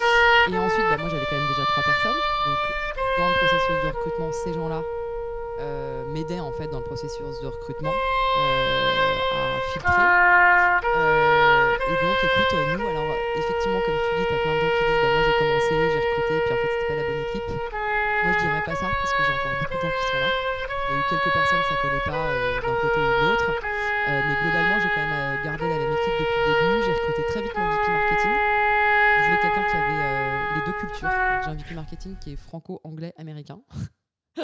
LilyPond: \new Staff \with { instrumentName = "oboe" } { \time 4/4 \tempo 4 = 61 ais'8 a'8 d''2 c''4 | ais'1 | c''2 f'4 ais'4 | c''4 ais'2.~ |
ais'2 gis'4 cis''4 | c''4 cis''4. b'8 ais'4 | gis'2 ais'2 | gis'2.~ gis'8 fis'8 | }